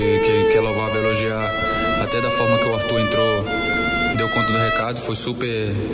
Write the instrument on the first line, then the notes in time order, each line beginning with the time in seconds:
violin
0.00 A4
0.66 C#5
1.39 E5
2.05 C#5
2.72 D5
3.45 F5
4.14 E5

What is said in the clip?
que, que, é louvável elogiar até da forma que o Arthur entrou, deu conta do recado, foi super